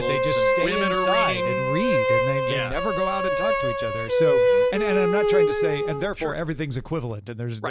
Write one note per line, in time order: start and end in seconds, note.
0.00 0.67 C5
0.70 1.35 C#5
1.35 2.70 C5
2.74 4.08 C#5
4.08 4.73 B4
4.73 6.07 G#4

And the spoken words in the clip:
And, they just stay inside and read, and they, yeah. they never go out and talk to each other. So, mm-hmm. and and I'm not trying to say, and therefore sure. everything's equivalent, and there's right.